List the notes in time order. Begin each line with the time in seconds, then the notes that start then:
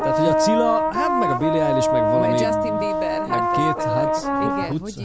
0.00 D#4
0.94 F4
1.40 D#4
3.29 F4
3.77 D#4
4.22 C#4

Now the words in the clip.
Tehát, hogy a Cilla, hát meg a Billie Eilish, meg valami... Meg Justin Bieber, hát két. Hudson, Igen, hogy is?